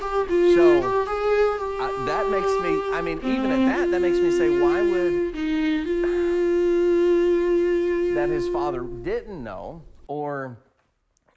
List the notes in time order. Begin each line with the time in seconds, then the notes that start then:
0.00 G4
0.29 F4
0.81 G4
1.06 G#4
1.58 G4
3.22 C4
3.74 F4
5.33 D#4
5.85 F4